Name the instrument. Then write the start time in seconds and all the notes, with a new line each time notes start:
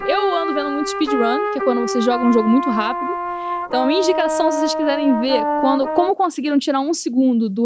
trombone
0.00 G4
1.06 G#4
1.58 G4
2.10 F4
3.71 D#4
5.28 D4
5.83 D#4